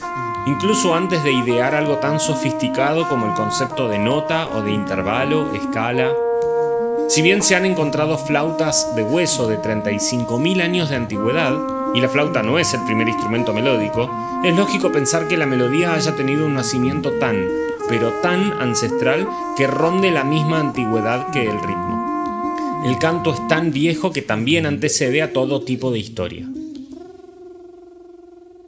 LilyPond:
\new Staff \with { instrumentName = "trombone" } { \time 4/4 \tempo 4 = 81 f'2 dis'2 | f'4 dis'4 cis'2 | ais2 dis'2~ | dis'2. c'4~ |
c'4 f'4 dis'4 f'4 | gis'2. ais'4 | gis'4. ais'8 f'2 | fis'4 f'2. | }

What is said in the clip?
Incluso antes de idear algo tan sofisticado como el concepto de nota o de intervalo, escala. Si bien se han encontrado flautas de hueso de 35.000 años de antigüedad, y la flauta no es el primer instrumento melódico, es lógico pensar que la melodía haya tenido un nacimiento tan, pero tan ancestral que ronde la misma antigüedad que el ritmo. El canto es tan viejo que también antecede a todo tipo de historia.